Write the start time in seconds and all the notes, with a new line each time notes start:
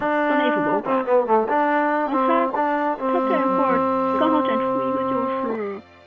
0.00 D4
0.85 C4
1.05 B3
1.26 A3
1.48 D4
2.10 C4
2.55 D4
2.98 C4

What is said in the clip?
当代艺术博物馆。然后他他这会儿刚好展出一个就是